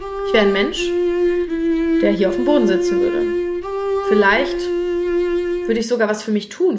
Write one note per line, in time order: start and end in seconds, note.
0.00 0.72 G4
0.76 1.48 F4
1.48 2.18 E4
2.18 3.62 F4
3.62 4.34 G4
4.34 5.79 F4